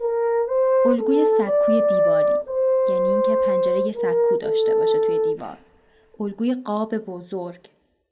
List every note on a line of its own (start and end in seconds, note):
0.00 0.47 A#4
0.47 0.97 C5
0.98 1.45 A4
1.45 2.44 D5
2.46 3.93 C5
3.94 4.41 A#4
4.41 5.40 A4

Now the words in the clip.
الگوی سکوی دیواری یعنی اینکه پنجره یه سکو داشته باشه توی دیوار. الگوی قاب بزرگ.